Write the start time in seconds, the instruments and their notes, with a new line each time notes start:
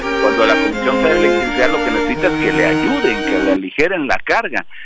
0.00 cello C#4, viola G4, violin A#4 G5
0.38 viola D#4
0.71 cello G#3, violin C5 F5
0.78 viola C4
1.08 viola F4
1.43 cello A#3, viola D4, violin A#4
2.15 cello D#3, viola D#4, violin F#5
2.87 cello D#4
3.23 viola C#4